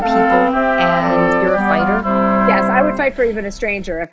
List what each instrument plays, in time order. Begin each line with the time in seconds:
0.00 bassoon A3, clarinet C4, oboe A4, flute F5
0.28 bassoon B3
0.51 bassoon C4, oboe G4, flute E5
1.01 bassoon F3, oboe A4, flute D5
1.52 bassoon G3, clarinet B3, oboe G4
1.77 oboe F4
2.01 bassoon C3, clarinet G3, oboe E4, flute C5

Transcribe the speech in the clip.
people. And you're a fighter Yes, I would fight for even a stranger if